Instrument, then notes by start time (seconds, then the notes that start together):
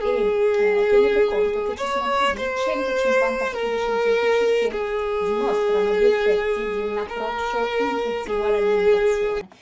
violin
0.00 G#4
1.77 C#5
2.37 C5
3.53 A#4
4.71 G#4
7.09 A#4
8.26 G#4